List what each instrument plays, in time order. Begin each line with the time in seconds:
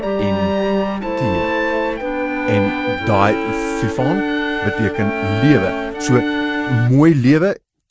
0.00 cello G3, clarinet G4, horn D5, oboe A#5
1.00 cello A3, clarinet E4, horn C5, oboe A5
1.96 cello B3, clarinet D4, horn B4, oboe G5
2.98 cello C#4, clarinet E4, horn A4
3.98 clarinet D4, cello D4, oboe F#5
4.93 clarinet A3, cello C#4, oboe G5
5.92 cello D4, clarinet D4, oboe F#5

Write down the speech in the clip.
n t en daai vivant beteken lewe so mooi lewe